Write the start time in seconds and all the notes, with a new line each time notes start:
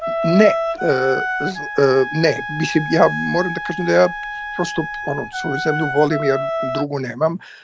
0.00 E5
0.77 F#5
1.53 G#5
5.32 F#5
6.09 E5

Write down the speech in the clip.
Ne, uh, uh, ne, mislim, ja moram da kažem da ja prosto ono, svoju zemlju volim jer drugu nemam,